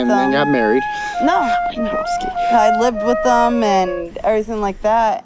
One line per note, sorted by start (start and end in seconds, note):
0.00 1.13 G#5
1.13 1.71 F5
1.74 2.03 D#5
2.03 2.18 F5
2.18 2.32 F#5
2.32 2.91 F5
2.92 3.48 D#5
3.48 4.07 C#5